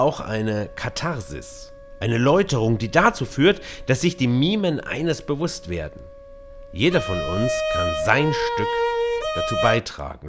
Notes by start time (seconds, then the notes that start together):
0.00 C#5
6.91 D#5
8.11 A#4
9.21 D#5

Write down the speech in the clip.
auch eine Katharsis, eine Läuterung, die dazu führt, dass sich die Mimen eines bewusst werden. Jeder von uns kann sein Stück dazu beitragen,